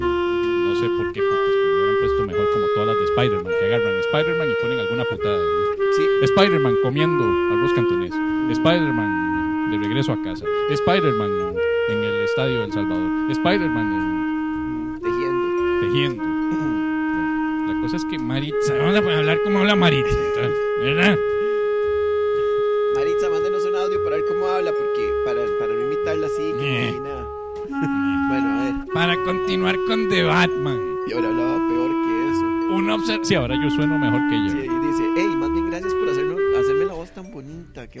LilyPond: \new Staff \with { instrumentName = "clarinet" } { \time 4/4 \tempo 4 = 52 f'4 g'4 gis'4 ais'4~ | ais'8 gis'8 g'4 f'4 dis'4~ | dis'4 gis'4 ais'4 dis'4~ | dis'4 f'4 dis'2 |
gis'1~ | gis'1 | cis'4 fis'2 e'4~ | e'4 d'4 e'4 fis'8 g'8 | }